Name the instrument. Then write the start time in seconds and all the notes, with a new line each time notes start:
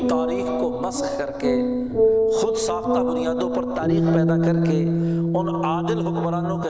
tuba
0.00 B3
0.94 C#4
1.42 B3
1.94 A3
2.84 B3
3.82 E3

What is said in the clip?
تاریخ کو مسق کر کے، خود ساختہ بنیادوں پر تاریخ پیدا کر کے، ان عادل حکمرانوں کے